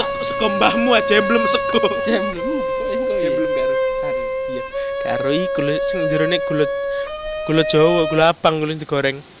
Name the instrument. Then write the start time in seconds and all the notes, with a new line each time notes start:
violin
0.00 C#5
2.36 C5
4.71 C#5
7.06 D#5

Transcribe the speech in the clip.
Sego- sego mbahmu aja jemblem sego Jemblem kok engko ya. jemblem karo Karo. iya karo iku sing jerone gula gula Jawa gula abang gula digoreng